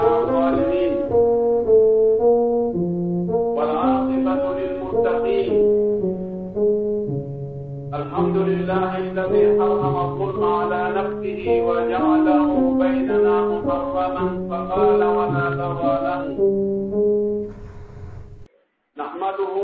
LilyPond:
\new Staff \with { instrumentName = "tuba" } { \time 4/4 \tempo 4 = 110 ais8 c'8 cis'4 ais4 a4 | ais4 f4 ais4 c'4 | cis'4 ais4 gis4 fis4 | gis4 cis2 f4 |
fis4 gis4 cis4 gis4~ | gis4 ais4 dis'8 d'8 c'4 | gis4 cis'4 fis4 gis4 | cis4 cis'4 g4 gis4 | }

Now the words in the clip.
على الظالمين والعاقبة للمتقين الحمد لله الذي حرم الظلم على نفسه وجعله بيننا محرما فقال ولا لوى له نحمده